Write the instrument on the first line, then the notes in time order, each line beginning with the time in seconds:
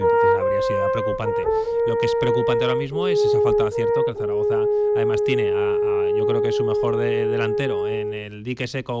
horn
0.00 A#4
0.39 C5
1.23 A#4
1.44 A4
1.64 A#4
2.91 G#4
3.71 A#4
4.15 G#4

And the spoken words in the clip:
Entonces habría sido preocupante. Lo que es preocupante ahora mismo es esa falta de acierto que el Zaragoza además tiene a, a- yo creo que es su mejor de- delantero en el dique seco